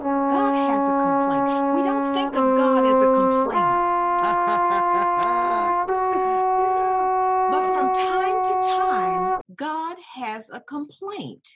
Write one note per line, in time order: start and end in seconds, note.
0.00 2.32 C#4
2.32 3.50 C4
3.52 5.87 F4
5.87 9.40 F#4